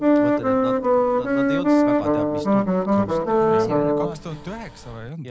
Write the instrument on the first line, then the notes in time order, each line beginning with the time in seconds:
bassoon
0.00 D4
0.42 C4
0.81 B3
1.23 C#4
1.62 D4
2.02 D3
2.44 G3
2.65 F#3
2.85 G3
3.07 E3
3.25 A3
3.68 D3